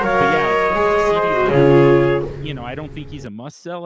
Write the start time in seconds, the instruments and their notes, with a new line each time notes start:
0.00 double bass F#3, viola A#4, trumpet C#5, clarinet F5
0.41 clarinet D#5
0.74 double bass G#3, viola G#4
1.15 trumpet C5
1.32 viola F#4
1.49 double bass C#3, viola F4, trumpet G#4, clarinet C#5